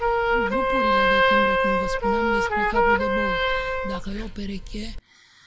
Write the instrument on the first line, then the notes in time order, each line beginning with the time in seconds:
oboe
0.00 A#4
0.50 C5
2.01 A#4
2.50 G#4
2.73 A#4
2.98 C5